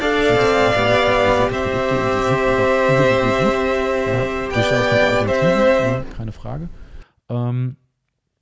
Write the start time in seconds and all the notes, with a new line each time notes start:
0.00 D4 A4 D5 F5
0.35 C4
0.74 B3 G4
1.50 C4 C5 E5
4.49 B3 D5 G5
5.27 C4 C5 E5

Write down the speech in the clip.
sind das einfach meine favorisierten Produkte und die sind einfach über Gebühr gut. Ja, ja. durchaus mit Alternativen, ne, keine Frage. Ähm,